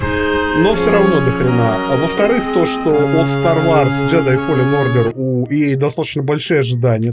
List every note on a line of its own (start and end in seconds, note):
0.00 0.73 G#3
0.00 0.71 D#4
0.00 1.46 G#4
0.00 0.73 C5
0.71 1.44 F3
0.71 2.17 C#4
0.71 1.46 C#5
1.44 2.17 F#3
1.44 2.19 A#4
1.44 2.92 D#5
2.18 2.91 G#3
2.18 2.91 C4
2.18 5.11 G#4
2.91 5.10 C#3
2.91 5.11 C#4
2.91 4.36 F5
4.36 5.09 C#5